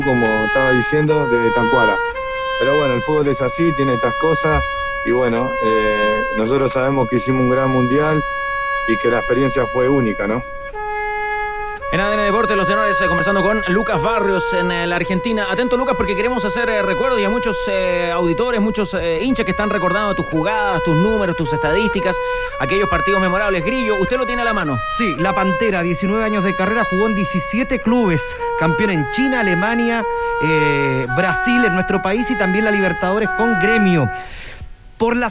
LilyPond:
\new Staff \with { instrumentName = "oboe" } { \time 4/4 \tempo 4 = 56 gis'4 ais'4 c''4 cis''4~ | cis''4 c''4 cis''2~ | cis''2 gis'4 cis''4~ | cis''4 ais'4 b'2~ |
b'2 cis''4 b'4 | ais'8 b'8 cis''4 c''8 cis''8 dis''8 c''8 | cis''2 b'8 ais'8 gis'4 | ais'4 fis'4 gis'4 fis'4 | }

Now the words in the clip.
como estaba diciendo, de Tacuara. Pero bueno, el fútbol es así, tiene estas cosas y bueno, eh, nosotros sabemos que hicimos un gran mundial y que la experiencia fue única, ¿no? En ADN Deportes, los tenores eh, conversando con Lucas Barrios en eh, la Argentina. Atento, Lucas, porque queremos hacer eh, recuerdos y a muchos eh, auditores, muchos eh, hinchas que están recordando tus jugadas, tus números, tus estadísticas, aquellos partidos memorables. Grillo, usted lo tiene a la mano. Sí, la Pantera, 19 años de carrera, jugó en 17 clubes, campeón en China, Alemania, eh, Brasil, en nuestro país y también la Libertadores con gremio. Por la